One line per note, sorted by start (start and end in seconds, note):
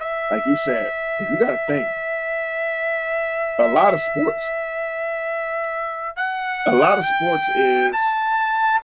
0.00 6.16 E5
6.16 7.02 F#5
7.02 7.91 G5
7.92 8.80 A5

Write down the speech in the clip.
like you said, if you got to think, a lot of sports, a lot of sports is